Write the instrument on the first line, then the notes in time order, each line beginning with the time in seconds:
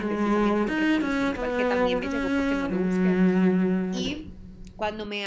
cello
0.00 G#3
0.67 D#4
1.01 C#4
1.35 B3
2.02 C#4
2.69 F#3